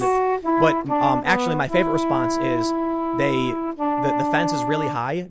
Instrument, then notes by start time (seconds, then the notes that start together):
saxophone
0.00 F#4
0.42 E4
0.86 D4
1.23 B3
1.67 E4
3.75 D4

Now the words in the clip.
And but um, actually, my favorite response is they the, the fence is really high.